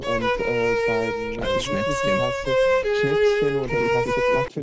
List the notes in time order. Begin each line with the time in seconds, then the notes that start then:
0.02 C#5
0.20 B4
0.37 A#4
1.42 C5
1.65 C#5
2.44 C5
2.83 G#4
3.68 A#4
4.06 B4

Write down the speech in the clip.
und äh, bei einer Schnäpschen. Tasse Schnäpschen oder Tasse Kaffee